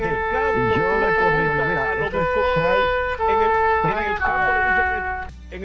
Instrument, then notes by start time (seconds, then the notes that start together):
oboe
0.00 A4
2.12 B4
3.18 A4
3.95 G#4
4.19 F#4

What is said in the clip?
el campo y yo le corrijo yo mira lo buscó, en el en el campo le dicen en